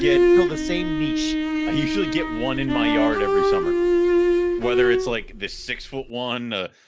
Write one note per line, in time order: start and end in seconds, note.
0.00 0.48 F4
0.51 2.68 D#4
2.68 3.14 D4
3.14 3.62 G4
3.62 4.59 F4
4.62 5.10 F#4